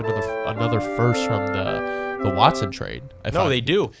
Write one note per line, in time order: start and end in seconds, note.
0.00 0.55 A3
0.00 0.55 E4
0.00 0.54 C#5
0.00 0.27 A5
0.27 0.55 G5
0.54 1.10 D4
0.54 0.82 F4
0.54 2.17 D5
0.54 1.65 F5
0.82 1.09 G4
1.11 1.65 C4
1.11 1.65 A4
1.65 2.18 B3
1.65 2.74 G4
1.65 2.18 G5
2.17 2.72 C4
2.17 2.72 C5
2.17 2.73 E5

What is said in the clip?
another another first from the the Watson trade. No, I, they do.